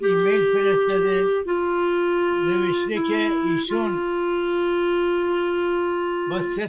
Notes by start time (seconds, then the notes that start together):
0.00 G4
1.45 F4
2.92 E4
3.68 F4